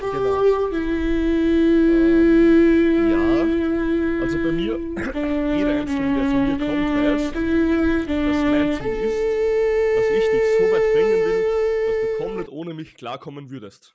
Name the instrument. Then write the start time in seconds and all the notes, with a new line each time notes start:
viola
0.00 G4
0.71 E4
5.14 D4
5.87 C#4
6.59 D4
7.34 E4
8.07 D4
8.80 A4